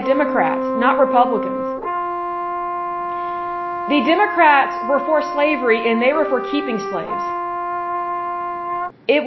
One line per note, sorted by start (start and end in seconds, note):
0.00 1.82 C4
1.83 6.13 F4
6.13 7.04 G4
7.08 8.90 F4